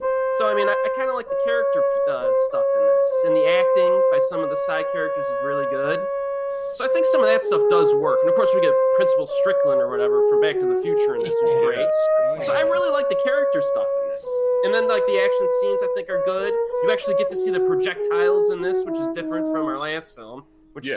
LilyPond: \new Staff \with { instrumentName = "horn" } { \time 4/4 \tempo 4 = 97 c''2 cis''4. c''8 | cis''4 c''2 cis''4~ | cis''2. c''4 | gis'4 c''2 cis''4 |
gis'4 fis'8 gis'8 ais'4 dis''4 | cis''2. b'4~ | b'2 cis''8 ais'8 b'8 cis''8 | fis'4 gis'4 fis'8 e'8 dis'4 | }